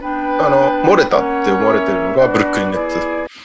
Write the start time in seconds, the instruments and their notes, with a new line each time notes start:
0.00 bassoon B3, clarinet D4, oboe B4, flute G5
1.08 bassoon A#3, clarinet C#4, oboe C#5, flute F#5
1.64 flute E5
2.17 bassoon B3, clarinet D4, oboe F#4, flute D5
2.72 clarinet E4, oboe G#4